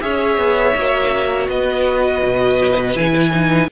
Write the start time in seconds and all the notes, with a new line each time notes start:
0.00 C#4 G#4 C#5 E5
0.37 B3
0.75 A#3 F#4
1.47 B3 B4 D#5
2.23 B2
2.95 E3 E4 G#5
3.32 D#4